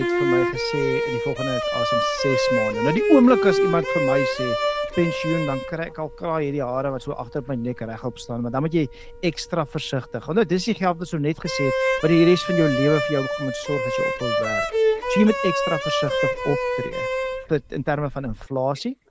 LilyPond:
\new Staff \with { instrumentName = "violin" } { \time 4/4 \tempo 4 = 110 f'4 ais'4. dis''8 d''4 | c''4 ais'8 gis'8 g'4 c''4 | d''4 c''4. ais'4.~ | ais'1~ |
ais'1~ | ais'4 c''4 d''2~ | d''4 c''4 d''8 e''8 a'8 b'8 | cis''4 d''8 c''8 b'4 c''4 | }